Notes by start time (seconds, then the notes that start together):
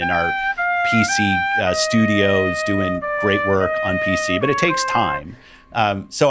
0.00 G5
0.56 F5
1.08 G5
1.65 D#5
3.01 D5
3.59 D#5
4.40 C#5
4.69 C5